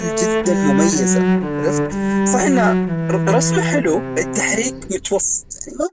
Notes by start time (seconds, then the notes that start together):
0.00 A3
0.44 G3
0.94 F#3
1.41 D3
1.91 G3
2.41 F#3
2.87 E3
3.83 C3